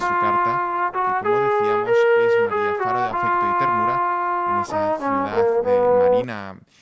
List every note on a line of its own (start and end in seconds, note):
0.00 0.93 F4
0.93 1.23 F#4
1.23 1.86 G#4
1.86 2.49 A#4
2.50 2.79 G#4
2.79 3.10 F#4
3.12 4.68 F4
4.70 4.99 D#4
4.99 5.30 C#4
5.32 5.63 A#3
5.63 6.24 B3